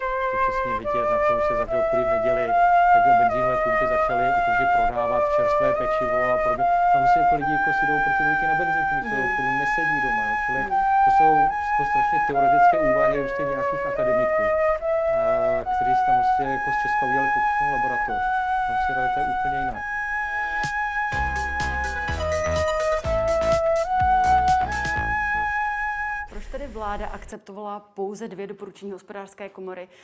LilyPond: \new Staff \with { instrumentName = "flute" } { \time 4/4 \tempo 4 = 73 c''4 d''4 e''4 f''4 | dis''4 f''4 d''4 dis''4 | f''4 g''2 gis''4~ | gis''4 g''4 gis''4 f''8 dis''8 |
cis''4 dis''4 e''4 fis''4 | gis''2 fis''2 | gis''2. dis''4 | e''4 fis''4 gis''2 | }